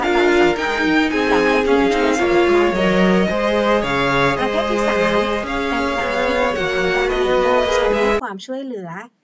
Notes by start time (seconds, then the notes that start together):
0.00 D4 F4 A#4 F5
0.55 D#4 G5
1.10 C4 G#4 G#5
1.65 C#4 F5
1.90 C4 D#4
2.18 A#3 F4 C#5
2.48 G#3
2.72 F#3 A#4 D#5
3.28 G#3 G#4 C5
3.81 C#3 C#5 F5
4.36 G#3 C5 D#5
5.42 C#4 C#5 F5
6.00 B3
6.54 A#3 F#4 F#5
7.07 B3 B4 D#5
7.63 A#3 G#4
7.92 G#3 E5